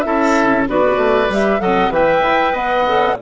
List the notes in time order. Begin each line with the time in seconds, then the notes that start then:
0.00 C#4 E4 A4 E5
0.68 B3 F#4 B4 D5
0.96 A3
1.28 G3 G4 E5
1.59 F#3 A4 D#5 F#5
1.89 E3 B4 E5 G5
2.22 E4
2.52 B3 D#5 F#5
2.87 A4